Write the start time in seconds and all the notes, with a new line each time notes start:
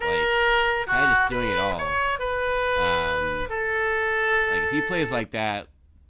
0.00 A#4
0.86 F#4
1.30 B4
1.78 C#5
2.19 B4
3.49 A4